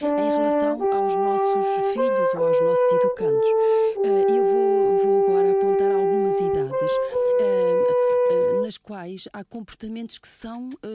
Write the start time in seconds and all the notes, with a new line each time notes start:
0.01 D4
0.79 G4
1.96 C5
2.37 B4
3.19 A4
3.95 G4
6.70 C5
7.12 B4